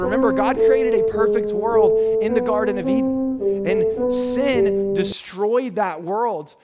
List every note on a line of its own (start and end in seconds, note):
0.03 0.56 C4
0.56 1.12 A3
1.12 1.68 G#3
1.72 2.28 A3
2.28 2.83 B3
2.83 3.39 C4
3.39 3.67 G3
3.67 3.95 A3
3.96 4.53 B3
4.53 5.10 G3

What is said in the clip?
Remember, God created a perfect world in the Garden of Eden. And sin destroyed that world.